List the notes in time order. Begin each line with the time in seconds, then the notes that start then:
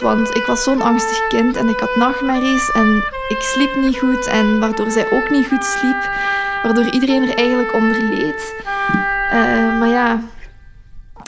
0.00 B4
0.78 A4
1.54 B4
2.33 D5
3.11 C5
3.93 B4
4.71 A4
5.49 G4
7.08 A4
8.64 G4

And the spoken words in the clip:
want ik was zo'n angstig kind en ik had nachtmerries. En ik sliep niet goed en waardoor zij ook niet goed sliep. Waardoor iedereen er eigenlijk onder leed. Uh, maar ja,